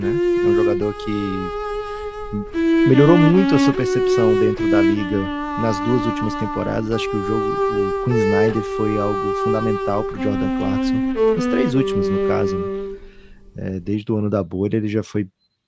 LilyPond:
\new Staff \with { instrumentName = "viola" } { \time 4/4 \tempo 4 = 148 f'2 gis'2~ | gis'2~ gis'16 e'4 d'8.~ | d'16 cis'4 fis'2 e'8.~ | e'16 d'2.~ d'8.~ |
d'4 g'2. | a'4 g'2.~ | g'4 c'2~ c'8 a8 | b4 g2. | }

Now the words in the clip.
né? É um jogador que melhorou muito a sua percepção dentro da liga nas duas últimas temporadas. Acho que o jogo, o Queen Snyder foi algo fundamental para o Jordan Clarkson, nas três últimas, no caso, né? É, desde o ano da bolha, ele já foi